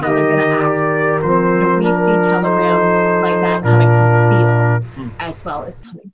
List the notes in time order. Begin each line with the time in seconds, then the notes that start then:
0.00 D#3 G4 A#4 D#5
0.59 D5
1.22 F3 C4 C5
1.81 D4 A#4
2.41 D#4 A4 C5
3.61 A#2 D4 F4 A#4